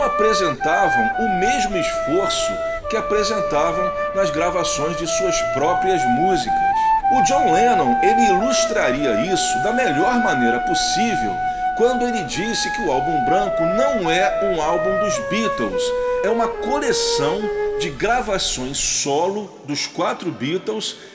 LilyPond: \new Staff \with { instrumentName = "flute" } { \time 4/4 \tempo 4 = 107 d''4 g''4 fis''4 e''4~ | e''4 d''2.~ | d''4 e''4 fis''4. g''8 | a''8 g''8 fis''4 g''4 e''8 dis''8 |
e''8 fis''2.~ fis''8~ | fis''2 gis''4 fis''4 | e''4 fis''8 e''8 dis''4 cis''4 | b'4 ais'8 gis'8 ais'4 gis'4 | }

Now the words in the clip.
apresentavam o mesmo esforço que apresentavam nas gravações de suas próprias músicas. O John Lennon ele ilustraria isso da melhor maneira possível quando ele disse que o álbum branco não é um álbum dos Beatles, é uma coleção de gravações solo dos quatro Beatles